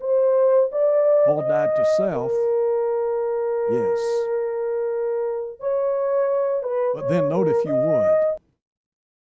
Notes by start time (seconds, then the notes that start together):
0.00 C5
0.71 D5
1.38 D#5
2.12 A#4
5.59 C#5
6.62 B4
6.98 C#5
7.34 A#4
7.66 D#5